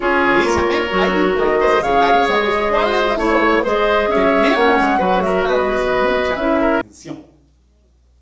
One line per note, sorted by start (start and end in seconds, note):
0.00 0.44 C#4
0.00 0.88 F4
0.00 0.46 G#4
0.00 1.36 C#5
0.44 0.89 A#3
0.44 1.60 A#4
0.89 1.36 F#3
0.89 1.80 F#4
1.36 1.82 D#3
1.36 1.82 D#5
1.60 1.82 C5
1.82 2.28 C#3
1.82 3.17 G#4
1.82 2.72 C#5
1.82 2.27 F5
2.28 3.16 G#3
2.28 3.19 D#5
2.72 3.17 C5
3.16 3.61 A3
3.16 3.63 E4
3.16 3.63 C#5
3.16 3.64 C#5
3.63 4.07 G#3
3.63 4.55 G#4
3.63 4.09 C5
3.63 4.10 D#5
4.07 4.53 C#4
4.07 4.99 C#5
4.07 4.55 E5
4.55 4.78 A#3
4.55 4.98 C#4
4.55 5.21 F#5
4.80 4.99 G#3
4.98 5.45 F#3
4.98 6.35 F#4
4.98 5.22 B4
5.21 5.47 A#4
5.21 5.44 E5
5.46 6.35 B3
5.46 6.60 B4
5.46 6.36 D#5
6.35 6.81 C#4
6.35 6.81 E4
6.35 6.81 E5
6.60 6.81 A#4